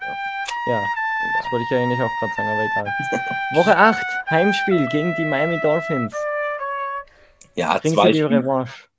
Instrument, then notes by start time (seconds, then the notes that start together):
trumpet
0.00 G5
0.49 A#5
0.95 A5
1.43 A#5
2.35 A5
2.84 G5
3.75 F#5
4.26 G5
4.70 E5
6.12 D5
6.59 C#5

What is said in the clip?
Ja, Ja, das egal. wollte ich eigentlich auch gerade sagen, aber egal. Woche 8, Heimspiel gegen die Miami Dolphins. Ja, Kriegen zwei Spiele,